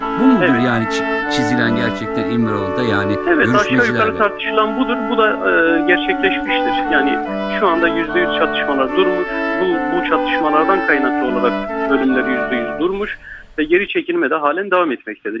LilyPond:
<<
  \new Staff \with { instrumentName = "flute" } { \time 4/4 \tempo 4 = 149 a'4 e''2 fis''4 | e''2 d''2~ | d''2. e''4~ | e''2 fis''2 |
g''4 fis''4 e''2 | d''2. e''4 | fis''4 g''2 fis''4 | e''2 d''2 | }
  \new Staff \with { instrumentName = "oboe" } { \time 4/4 e'2 a'2 | b'4 a'2.~ | a'1~ | a'1 |
b'4 fis'4 b'4 a'8 e'8 | fis'2 a'2~ | a'4 b'4 a'2 | b'4 a'8 g'8 fis'2 | }
  \new Staff \with { instrumentName = "clarinet" } { \time 4/4 cis'4 b4 cis'4 d'4~ | d'4 cis'4 fis'2~ | fis'2. cis'4~ | cis'2 d'2~ |
d'2. cis'4 | a2 fis'4 e'4 | d'2 e'4 d'4~ | d'4 cis'4 a2 | }
  \new Staff \with { instrumentName = "bassoon" } { \time 4/4 a4 gis4 a4 d4 | g4 a4 d2~ | d2. a4~ | a2 d'4 cis'4 |
b4 a4 g4 a4 | d2 d'4 cis'4 | c'4 b4 cis'4 d'4 | g4 a4 d2 | }
>>